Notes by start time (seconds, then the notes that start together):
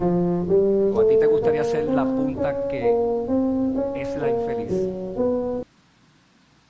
0.00 F3
0.48 G3
0.94 A3
1.41 A#3
1.86 C4
2.37 C#4
2.81 A#3
3.27 C4
3.75 C#4
4.20 A#3
4.69 F#3
5.16 B3